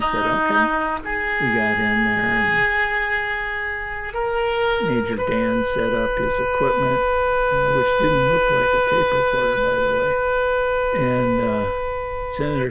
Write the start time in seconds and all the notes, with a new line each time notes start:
0.00 D#4
1.04 G#4
4.13 A#4
5.17 B4